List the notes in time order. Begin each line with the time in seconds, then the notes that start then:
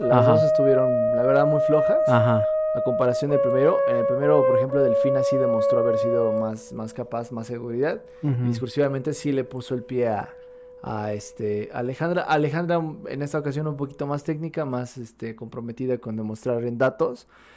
0.00 D#5
3.28 C#5
4.21 C5
4.69 C#5
6.55 B4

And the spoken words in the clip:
Las Ajá. dos estuvieron, la verdad, muy flojas. Ajá. A comparación del primero. En el primero, por ejemplo, Delfina sí demostró haber sido más, más capaz, más seguridad. Ujú. Discursivamente sí le puso el pie a, a, este Alejandra. Alejandra en esta ocasión un poquito más técnica, más este comprometida con demostrar en datos.